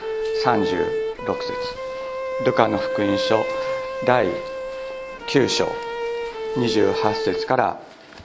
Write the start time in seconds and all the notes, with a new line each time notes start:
0.00 A4
1.17 B4
1.75 C5
5.19 A#4
6.33 A4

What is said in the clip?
36節。ルカの福音書第 9章 28節から